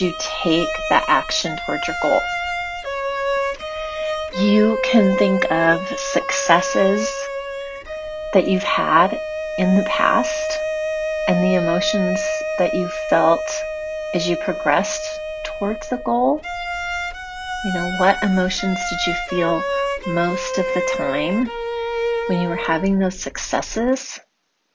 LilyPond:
\new Staff \with { instrumentName = "violin" } { \time 4/4 \tempo 4 = 84 dis''2 f''2 | cis''4 dis''4 c''2 | cis''2. dis''4~ | dis''1~ |
dis''1~ | dis''2. f''4 | fis''2 f''4 cis''4 | c''2 ais'2 | }